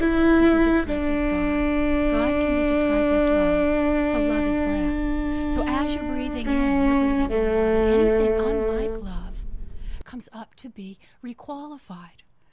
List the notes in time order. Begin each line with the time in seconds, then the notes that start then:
0.00 E4
0.86 D4
6.45 C#4
7.29 A3